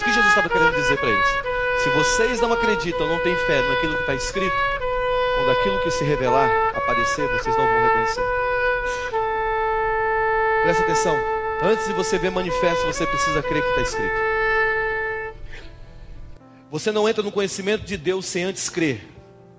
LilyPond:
\new Staff \with { instrumentName = "oboe" } { \time 4/4 \tempo 4 = 125 gis'4 ais'8 b'8 cis''4 b'4~ | b'4 ais'4 b'2~ | b'4 cis''4 b'2~ | b'4 a'4 cis''4 b'8 a'8~ |
a'4 b'2 a'4~ | a'1~ | a'2 b'4 cis''4 | b'4 a'2. | }